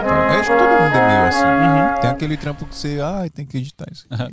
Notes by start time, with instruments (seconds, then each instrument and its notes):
0.00 bassoon G#3, trombone C4, oboe G#4, flute D#5
0.46 bassoon A#3, trombone C#4, flute F5
0.90 bassoon C4, trombone D#4, flute F#5
1.30 trombone C#4, bassoon C#4, flute F5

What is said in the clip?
Tá? Eu acho que todo mundo é meio assim. Uhum. Tem aquele trampo que você, ai, tem que editar isso aqui.